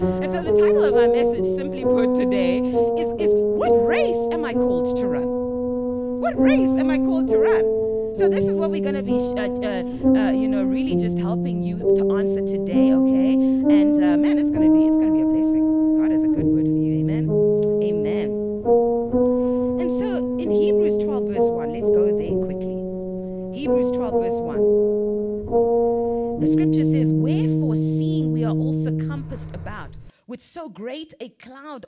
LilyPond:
\new Staff \with { instrumentName = "tuba" } { \time 4/4 \tempo 4 = 66 fis8 gis8 ais8 fis8 b4 ais8 gis8 | ais4 b2 c'4 | a4 g4 b4 c'4 | f4 g4 c'4 d'4 |
dis'2 dis4 gis4~ | gis8 ais8 b4. gis4 ais8 | gis8 fis4. b8 ais8 gis4 | ais4 dis2. | }